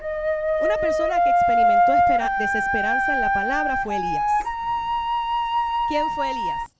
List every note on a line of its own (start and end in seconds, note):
0.00 1.10 D#5
1.10 2.18 F5
2.18 3.85 G5
3.88 4.43 G#5
4.43 6.66 A#5